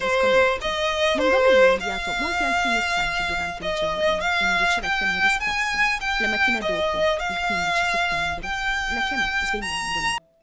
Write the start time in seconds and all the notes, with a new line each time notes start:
0.00 C5
0.61 D#5
1.18 C5
1.80 F5
3.62 D#5
4.21 F5
4.82 G5
5.40 G#5
6.00 G5
6.61 D#5
7.19 F5
8.42 G5
9.61 A#5